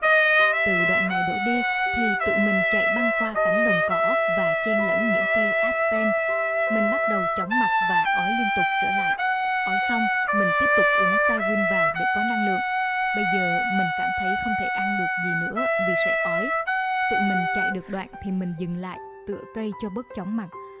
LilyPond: \new Staff \with { instrumentName = "trumpet" } { \time 4/4 \tempo 4 = 108 dis''4 e''4 fis''2 | e''2 dis''4 e''4~ | e''1~ | e''4. a''4 g''4.~ |
g''8 fis''2 d''4.~ | d''8 e''4 fis''2~ fis''8~ | fis''1 | e''2 fis''2 | }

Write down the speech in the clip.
Từ đoạn này đổ đi thì tụi mình chạy băng qua cánh đồng cỏ và chen lẫn những cây aspen. Mình bắt đầu chóng mặt và ói liên tục trở lại. Ói xong, mình tiếp tục uống Tywin vào để có năng lượng. Bây giờ mình cảm thấy không thể ăn được gì nữa vì sẽ ói. Tụi mình chạy được đoạn thì mình dừng lại, tựa cây cho bớt chóng mặt.